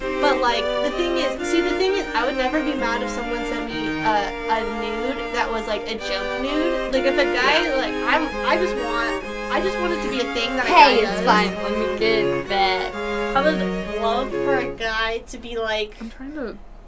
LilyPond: <<
  \new Staff \with { instrumentName = "violin" } { \time 4/4 \tempo 4 = 130 c''4 d''4 dis''4 f''4 | g''2 f''2 | g''4 f''2.~ | f''4 g''4 dis''4 f''4 |
g''4 gis''2 ais''4 | gis''2 f''4 fis''8 f''8 | dis''2 cis''4 fis''4 | f''4 dis''2 cis''4 | }
  \new Staff \with { instrumentName = "violin" } { \time 4/4 g'4 d''4. c''8 ais'4~ | ais'4 c''2 ais'4~ | ais'1~ | ais'4 d''4 c''4 ais'4~ |
ais'4 gis'8 ais'8 c''4 cis''4 | c''2 cis''2~ | cis''4 c''4 gis'4 cis''4~ | cis''2~ cis''8 c''8 gis'4 | }
  \new Staff \with { instrumentName = "viola" } { \time 4/4 dis'4 g'2 f'4 | dis'2. d'4 | dis'4 d'2.~ | d'4 g'2 f'4 |
dis'2 gis'4. g'8 | gis'2. fis'8 gis'8 | ais'4 gis'8 fis'8 f'4 fis'4 | gis'4 ais'4 gis'8. fis'16 f'4 | }
  \new Staff \with { instrumentName = "cello" } { \time 4/4 c'4 b4 c'4 d'4 | dis'8 d'8 c'8 ais8 gis4 ais4 | dis4 ais2.~ | ais4 b4 c'4 d'4 |
dis'4 c'4 gis4 dis'4 | gis2 cis'8 c'8 ais8 gis8 | fis4 gis4 cis4 ais4 | gis4 fis4 gis4 cis4 | }
>>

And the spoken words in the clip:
But like the thing is, see the thing is, I would never be mad if someone sent me a, a nude that was like a joke nude. Like if a guy Yeah. like I'm, I just want, I just want it to be a thing that a Hey, guy it's does. fine. Let me get that. I would love for a guy to be like I'm trying to.